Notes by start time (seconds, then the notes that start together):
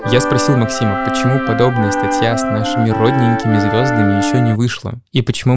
0.00 B3 D4 G4 D5
0.56 C4 E5
1.43 F5
1.73 B3 D4 G5
2.27 C4 E5
2.59 D4 F5
2.87 C#4 E4 A4 G5
3.41 D4 F5